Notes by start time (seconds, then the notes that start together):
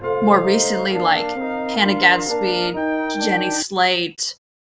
0.00 A3 F4 C5 F5
0.42 D#4
0.90 A#3 D4 A#4
1.34 C4 D#4
1.80 D4 F4
2.26 A#3 D4
2.73 D#4 G5
3.17 D4